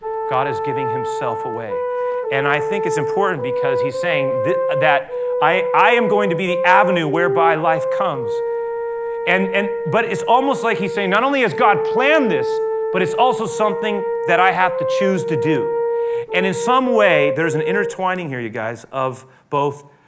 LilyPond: \new Staff \with { instrumentName = "horn" } { \time 4/4 \tempo 4 = 107 a'2. b'4 | a'2 b'4 c''4~ | c''4 b'2~ b'8 c''8~ | c''8 g'4 c''4 ais'4.~ |
ais'1~ | ais'8 a'2.~ a'8 | ais'2 c''4 ais'4~ | ais'4 a'8 ais'8 c''4 ais'4 | }